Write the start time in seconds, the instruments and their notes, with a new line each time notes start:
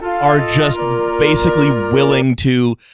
0.00 clarinet F4, bassoon F4, oboe A4, flute F5
0.36 flute D#5
0.74 bassoon A#3, oboe A#4, flute D5